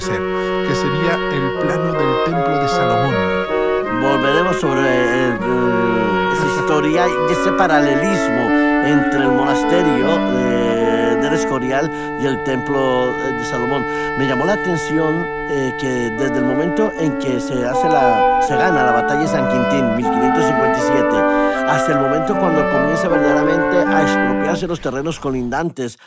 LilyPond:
<<
  \new Staff \with { instrumentName = "flute" } { \time 4/4 \tempo 4 = 78 cis''2 dis''4 f''4 | dis''2 cis''2~ | cis''4 d''4 e''4 fis''4~ | fis''4 e''2 fis''4~ |
fis''1~ | fis''2. g''4 | fis''4 e''4 fis''8 e''8 d''4 | e''4 d''4 c''4 b'4 | }
  \new Staff \with { instrumentName = "oboe" } { \time 4/4 ais'2~ ais'8 c''8 cis''4~ | cis''4 c''4 gis'4 ais'4~ | ais'4 b'4 a'2 | b'2 a'2~ |
a'1~ | a'2. b'4 | fis'4 b'4 a'4. g'8~ | g'4 a'4 g'8 fis'8 g'4 | }
  \new Staff \with { instrumentName = "clarinet" } { \time 4/4 fis'2. gis'4 | ais'8 fis'8 dis'8 gis'16 fis'16 f'4 fis'4~ | fis'2 e'4 d'4~ | d'2 cis'4 d'4~ |
d'1~ | d'1~ | d'2 c'4 d'4 | c'4. a8 d'2 | }
  \new Staff \with { instrumentName = "bassoon" } { \time 4/4 fis2 f8 dis8 cis8 f8 | fis8 dis8 gis4 cis4 fis4~ | fis4 b8 cis'8 d'8 cis'8 d'8 cis'8 | b8 a8 g4 a4 d4~ |
d1~ | d4 d'4 cis'4 b4 | a4 g4 a4 b4 | c'4 fis4 d4 g4 | }
>>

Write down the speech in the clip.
ser, que sería el plano del templo de Salomón. Volveremos sobre esa historia y ese paralelismo entre el monasterio del Escorial y el templo de Salomón. Me llamó la atención eh, que desde el momento en que se, hace la, se gana la batalla de San Quintín, 1557, hasta el momento cuando comienza verdaderamente a expropiarse los terrenos colindantes